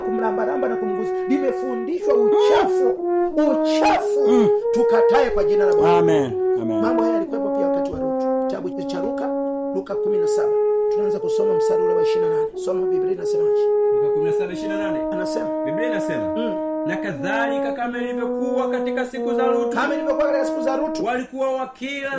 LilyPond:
\new Staff \with { instrumentName = "horn" } { \time 4/4 \tempo 4 = 91 fis'2. gis'4 | fis'8 f'8 dis'4 gis'4 ais'4 | gis'4. fis'8 e'4 cis'4 | c'4 cis'2 gis'4~ |
gis'4 a'2 fis'4 | gis'2 dis'2~ | dis'2 cis'4 b4~ | b4 ais4 dis'2 | }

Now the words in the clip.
kumrambaramba na kumguza limefundishwa uchafu. Uchafu. Mm. tukatae kwa jina la bwana. Amen. Amen. Mambo haya yalikuwepo pia wakati wa rutu. Kitabu cha luka luka kumi na saba. Tunaanza kusoma mstari ule wa ishiri na nane. Soma biblia inasemaje luka 17:28 anasema biblia inasema mm. na kadhalika kama ilivyokuwa katika siku za lutu kama ilivyokuwa katika siku za rutu walikuwa wakila